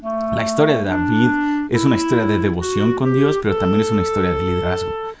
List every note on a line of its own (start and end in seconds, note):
0.00 0.85 A3
0.85 1.70 D4
1.70 2.56 E4
2.57 3.00 F#4
3.02 3.44 G4
3.45 5.14 A4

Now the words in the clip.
la historia de David es una historia de devoción con Dios, pero también es una historia de liderazgo.